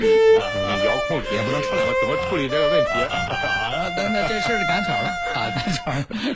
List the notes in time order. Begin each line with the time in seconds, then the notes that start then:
0.01 A4
0.39 D5
1.24 C5
2.48 D5
2.86 E5
3.09 F5
3.31 G5
3.70 F5